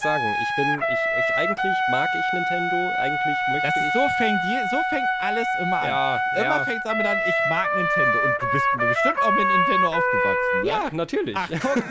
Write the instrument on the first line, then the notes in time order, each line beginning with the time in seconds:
trumpet
0.00 G#5
0.80 E5
1.57 F#5
6.88 E5
7.63 D5
8.40 C#5
8.78 D5
8.95 E5
9.16 C#5
9.92 B4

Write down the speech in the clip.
sagen? Ich bin, ich, ich, eigentlich mag ich Nintendo, eigentlich möchte Das ich. ist so fängt je, so fängt alles immer an. Ja, immer ja. fängt es damit an, ich mag Nintendo und du bist bestimmt auch mit Nintendo aufgewachsen, ne? ja, natürlich. Ach, guck